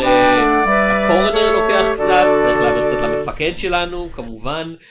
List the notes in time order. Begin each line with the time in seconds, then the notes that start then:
0.00 B3 D4 D5 G5
0.34 A3 F#5
0.64 G3 B4 E5
1.30 A3 A4 C#5
1.65 G4
1.96 D3 F#4 A4 D5